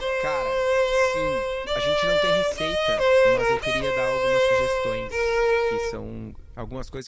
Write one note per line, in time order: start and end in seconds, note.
0.00 1.66 C5
1.66 2.51 D5
2.57 2.98 D#5
2.98 3.38 C5
3.38 3.59 A#4
3.62 3.81 D#5
3.81 5.09 C5
5.10 5.95 A#4